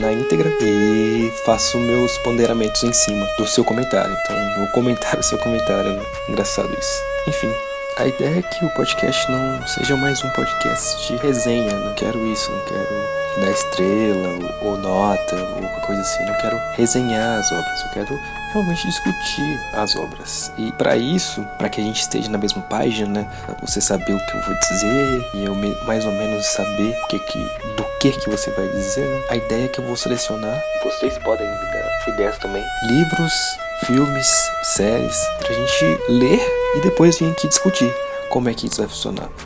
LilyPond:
\new Staff \with { instrumentName = "violin" } { \time 4/4 \tempo 4 = 50 gis'4 cis''4 dis''4 e''4 | dis''4 cis''2 e''4 | fis''8 e''8 dis''4 cis''2 | dis''4 e''4 fis''4 gis''4~ |
gis''4 fis''2. | e''4 dis''2 cis''4~ | cis''4 dis''4 e''4 fis''4 | e''4 dis''8 cis''8 b'4 cis''4 | }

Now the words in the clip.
na íntegra e faço meus ponderamentos em cima do seu comentário. Então, vou comentar o seu comentário, né? Engraçado isso. Enfim, a ideia é que o podcast não seja mais um podcast de resenha, não quero isso, não quero dar estrela ou, ou, nota ou qualquer coisa assim, não quero resenhar as obras, eu quero realmente discutir as obras. E para isso, para que a gente esteja na mesma página, né, você saber o que eu vou dizer e eu mais ou menos saber o que que do que que você vai dizer, né? A ideia é que eu vou selecionar, vocês podem me dar ideias também, livros filmes, séries, pra gente ler e depois vir aqui discutir como é que isso vai funcionar.